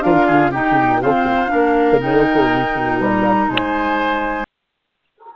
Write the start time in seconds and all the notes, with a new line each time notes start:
0.00 D4 F4 A#4 F5
0.26 G#4
0.51 D#4 G4 G5
1.01 C4 F4 C5 F5
1.47 D4 A#4
1.53 A#3
1.98 D#4 G5
3.00 G3 A#5
3.47 G#3 C5 G#5